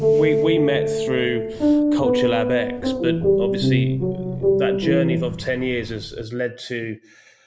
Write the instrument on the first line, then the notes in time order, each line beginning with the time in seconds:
tuba
0.00 A3
1.60 D4
2.02 B3
2.83 C4
3.00 E3
3.23 G3
3.60 C3
4.00 F#3
4.42 G3
4.82 E3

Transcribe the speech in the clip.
we we met through CultureLabX but obviously uh, that journey of 10 years has, has led to